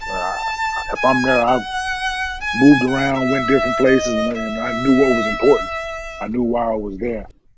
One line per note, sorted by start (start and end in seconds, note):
0.00 0.95 A5
0.95 1.43 G#5
1.47 2.40 F#5
2.40 2.87 G#5
2.87 3.11 F#5
3.15 3.85 E5
3.85 4.33 D#5
4.35 6.28 E5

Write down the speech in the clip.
Uh, if I'm there, I've moved around, went different places, and, and, I knew what was important. I knew why I was there,